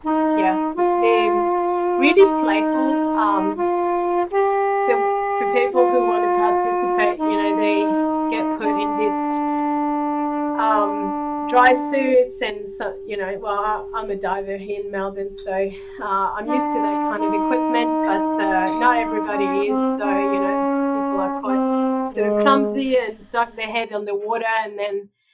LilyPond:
\new Staff \with { instrumentName = "saxophone" } { \time 4/4 \tempo 4 = 84 dis'4 f'2 dis'4~ | dis'4 f'4 g'2 | f'2 dis'2 | d'1~ |
d'4 g'2.~ | g'2. d'4 | dis'2. cis'8 c'8 | cis'2 c'4 gis4 | }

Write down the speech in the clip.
yeah, they're really playful. Um, so for people who want to participate, you know, they get put in this um, dry suits and so you know well i'm a diver here in melbourne so uh, i'm used to that kind of equipment but uh, not everybody is so you know people are quite sort of clumsy and duck their head on the water and then